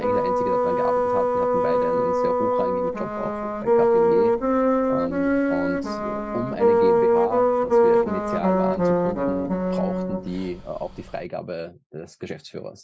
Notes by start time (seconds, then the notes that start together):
0.00 B3
2.94 G#3
3.64 A#3
4.39 C4
5.09 C#4
5.83 G#3
6.58 A#3
7.29 B3
7.69 A#3
8.04 G#3
8.41 F#3
8.77 F3
9.14 C#3
9.48 F#3